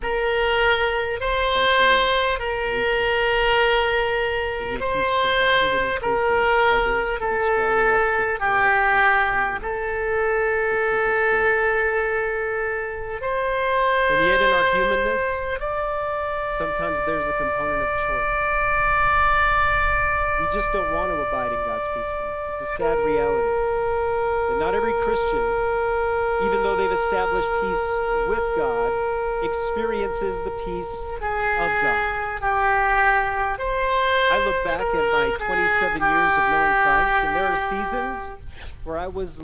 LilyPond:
\new Staff \with { instrumentName = "oboe" } { \time 4/4 \tempo 4 = 50 ais'4 c''4 ais'2 | c''4 ais'4 a'4 g'4 | a'2. c''4~ | c''4 d''2.~ |
d''2. ais'4~ | ais'1~ | ais'2 gis'4 g'4 | c''4 ais'8 gis'8 g'2 | }